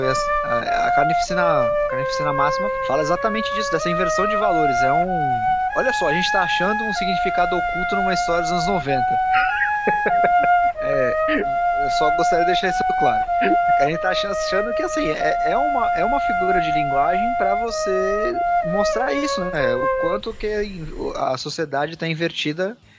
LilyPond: \new Staff \with { instrumentName = "flute" } { \time 4/4 \tempo 4 = 95 d''4 f''4 d''4 c''4~ | c''4 cis''4 dis''4 f''4 | fis''4 gis''2 f''4~ | f''2 fis''4 gis''4 |
f''4 dis''4 f''2 | fis''4 f''4 dis''2 | f''1 | dis''4 f''8 dis''8 cis''4 c''4 | }